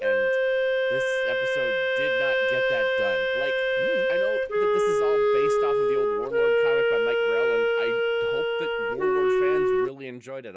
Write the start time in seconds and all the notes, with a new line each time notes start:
0.00 C5
4.49 G#4
6.30 A#4
8.98 F#4